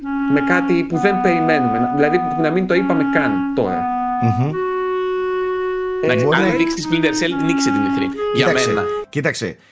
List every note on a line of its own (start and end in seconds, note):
0.00 0.89 C#4
0.89 2.70 B3
2.70 3.61 C#4
3.61 4.50 B3
4.50 6.31 F#4
6.31 6.77 E4
6.79 7.25 D#4
7.28 8.14 C#4
8.14 9.04 G#4